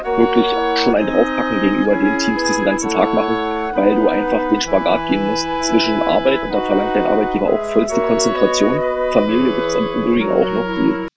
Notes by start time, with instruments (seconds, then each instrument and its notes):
0.00 bassoon A#3, clarinet F#4, oboe C#5, flute F#5
0.50 clarinet E4
0.93 bassoon C4, clarinet D#4, oboe D#5, flute G#5
1.86 bassoon C#4, clarinet E4, oboe G#4
2.32 bassoon B3
2.80 bassoon A3, oboe C#5, flute F#5
3.70 bassoon B3, clarinet D#4, oboe B4
4.63 bassoon E3, clarinet E4, flute G#5
5.57 bassoon E4
6.48 bassoon D#4, clarinet F#4, flute F#5
7.43 bassoon G#3, clarinet G#4, flute E5
7.88 bassoon A#3, clarinet F#4, oboe C#5
8.32 bassoon B3, flute D#5
8.81 oboe B4
9.24 bassoon E3, clarinet G#4, flute C#5
10.17 bassoon F#3, clarinet F#4, oboe A#4
10.63 clarinet E4